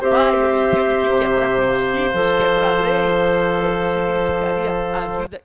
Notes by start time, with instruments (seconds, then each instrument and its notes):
0.00 bassoon C4, clarinet G4, oboe C5, flute E5
1.08 bassoon C3
1.59 flute F5
2.13 bassoon F3, clarinet A4